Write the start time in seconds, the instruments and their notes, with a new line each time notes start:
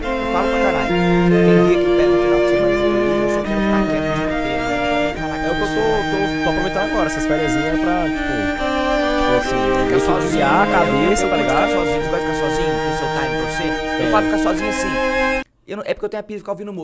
0.00 cello A3, viola C4, violin C5 F5
0.87 cello F3, viola F4, violin A#4
1.30 violin A4 D#5
1.68 cello A#3, violin A#4 D5
2.58 cello G#3
3.43 cello G3, viola D#4, violin D#5
3.87 cello D#3
4.29 cello A#3, violin F5
4.68 viola D4
5.14 cello D#3, viola D#4, violin G5
6.87 cello D#4
7.28 violin F5
7.74 violin G5
8.14 cello D4
8.57 cello C4, viola D4, violin D5
9.00 cello B3
9.44 cello C4, viola D#4, violin G4
9.86 cello A#3
10.30 cello G#3, violin C5 F5
11.15 cello A#3, viola D4, violin A#4
11.99 cello D#3, viola D#4, violin G5
13.72 cello D#4
14.57 cello C4, violin C5 G#5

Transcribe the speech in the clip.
Eu falo pra caralho. Tem dia que eu pego um final de semana que eu tô livre, eu só quero ficar quieto o dia inteiro, mano. Eu não quero nem falar com É as o que eu pessoas. tô, tô, tô aproveitando agora, essas férias pra, tipo. Tipo assim, é Ficar meio que sozinho, guiar a mano. Eu- cabeça, eu, eu, tá curto ligado? ficar sozinho. Você gosta de ficar sozinho? Ter seu time pra você? Eu Tem. falo ficar sozinho assim. Eu não- é porque eu tenho a pira de ficar ouvindo música.